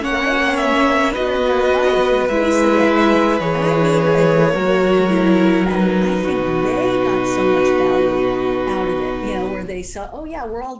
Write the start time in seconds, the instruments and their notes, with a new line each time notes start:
0.00 cello A#3, viola C#4, violin C#5 F#5
0.56 violin E5
1.12 cello B3, viola F#4, violin B4 D#5
2.28 cello G#3, viola E4, violin E5
3.39 cello E3, viola G#4, violin C#5
4.54 cello F#3, viola F#4, violin A#4
5.09 viola E4
5.68 viola D#4, violin B4
6.22 cello B2, violin F#4